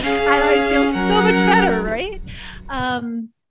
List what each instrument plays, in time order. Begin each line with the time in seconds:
0.00 viola C#4, cello C#4, violin G#4 F5
0.91 cello F#3, violin A#4 F#5